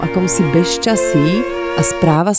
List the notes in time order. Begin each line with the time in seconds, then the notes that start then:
0.00 A#2 C#4 F4 A#4
0.42 A#3
0.87 A3 F4 C5
1.31 A#3 C#5
1.52 A#4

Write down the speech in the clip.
akomsi bezčasí, a správa